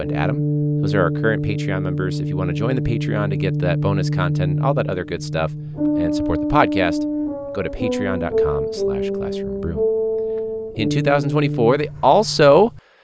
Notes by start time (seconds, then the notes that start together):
0.00 D3
5.77 D4
7.25 C#4
7.79 B3
8.30 A3
8.75 G3
9.74 A3
10.76 D3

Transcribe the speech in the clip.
and Adam. Those are our current Patreon members. If you want to join the Patreon to get that bonus content, all that other good stuff, and support the podcast, go to patreon.com slash classroombrew. In 2024, they also